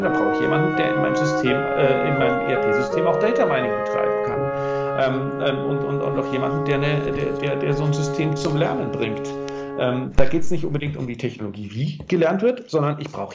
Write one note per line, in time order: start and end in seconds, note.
0.00 1.45 D#4
0.00 1.45 F#4
0.00 0.73 A#4
0.00 1.44 F#5
0.73 1.46 C5
1.44 1.81 C#4
1.44 2.17 G#4
1.44 3.59 C#5
1.44 2.89 F5
1.81 2.17 B3
2.18 2.54 A#3
2.18 2.53 C#4
2.53 2.90 G#3
2.53 2.89 G#4
2.89 3.59 F#3
2.89 3.59 A#4
2.89 4.32 D#5
3.59 4.31 G#3
3.59 5.04 G#4
3.59 4.30 C5
4.30 5.02 C#5
4.30 10.11 F5
4.36 10.15 C#3
5.04 10.10 C#4
5.04 10.15 G#4